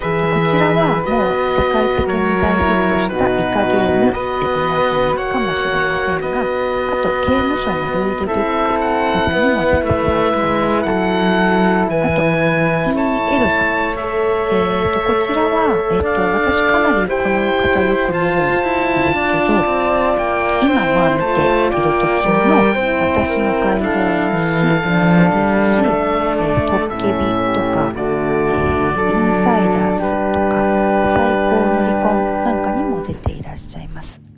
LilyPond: <<
  \new Staff \with { instrumentName = "oboe" } { \time 4/4 \tempo 4 = 58 e''4 dis''4 cis''4 b'4 | dis''4 fis''4 dis''2 | e''8 fis''4 e''4 fis''4 gis''8~ | gis''8 a''4 e''2 f''8~ |
f''8 g''4 a''2 g''8~ | g''8 a''8 g''2 f''4~ | f''4 e''8 d''8 e''4 d''4~ | d''4 b'2. | }
  \new Staff \with { instrumentName = "flute" } { \time 4/4 b'2 ais'4 fis'4 | b'4 cis''4 b'2 | a'4 b'4. a'4 b'8~ | b'8 cis''2. d''8~ |
d''8 c''2 d''4. | c''4 d''4 c''8 ais'8 a'4~ | a'2~ a'8 g'8 fis'4 | a'4 g'2. | }
  \new Staff \with { instrumentName = "horn" } { \time 4/4 gis'4 fis'4. e'8 dis'4 | fis'1 | e'1~ | e'4. a'2~ a'8~ |
a'8 g'4 f'2~ f'8 | e'8 f'4 ais'8 e'2 | d'2 cis'4 a4 | d'1 | }
  \new Staff \with { instrumentName = "cello" } { \time 4/4 e4 b4 fis4 b,4 | b4 ais4 b2 | c'4 b8 a8 gis8 fis4 e8~ | e8 a2. d'8~ |
d'8 e'4 f'8 e'8 d'8 c'8 ais8 | c'8 a8 ais8 g8 c'4 d'8 e8 | f8 g8 a4 a,4 d4 | fis4 g2. | }
>>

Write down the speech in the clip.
こちらはもう世界的に大ヒットしたイカゲームでおなじみかもしれませんがあと刑務所のルールブックなどにも出ていらっしゃいました。あと EL さん。えっ、ー、と、こちらは、えっ、ー、と、私かなりこの方をよく見るんですけど、今まあ見ている途中の私の解放日誌もそうですし、えー、トッケビとか、えー、インサイダースとか、最高の離婚なんかにも出ていらっしゃいます。